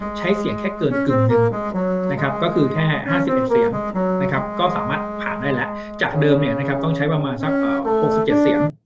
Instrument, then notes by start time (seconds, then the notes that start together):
bassoon
0.00 G#3
0.90 C#4
1.08 C4
1.28 A#3
1.51 G#3
1.73 F#3
2.16 G#3
3.05 C#4
3.26 C4
3.48 A#3
3.71 G#3
3.93 F#3
4.33 G#3
6.11 C#3
7.39 C#4
7.83 A3
8.27 D4